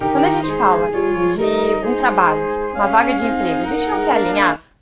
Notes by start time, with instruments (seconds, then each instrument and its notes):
0.00 tuba D#3, viola D#4, flute G4 A#4
0.42 tuba G#3, flute G#4 C5
0.92 tuba G3, viola F4, flute C#5
1.13 tuba F3
1.36 tuba G3, viola D#4, flute A#4 D#5
1.82 tuba G#3, flute G#4 C5
2.72 tuba C#4, flute F5
2.80 viola C#4
3.20 tuba C4, viola D#4
3.64 tuba A#3, flute A#4 F#5
3.91 tuba G#3
4.10 tuba A#3, viola D4, flute F5
4.33 flute G#4